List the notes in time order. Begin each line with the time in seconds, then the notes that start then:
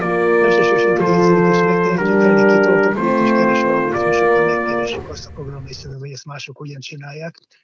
0.00 A#3 F4 A#4 D5
0.99 F3 A4 C5
1.95 G3 D4 G4 A#4
2.95 A3 C4 F4 C5
3.91 A#3 D5